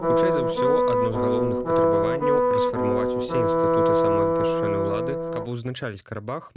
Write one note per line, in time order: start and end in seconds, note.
0.00 0.54 E3
0.54 1.09 B3
1.11 1.64 B2
1.64 2.18 E3
2.18 2.72 B3
2.72 3.27 B2
3.28 5.46 E3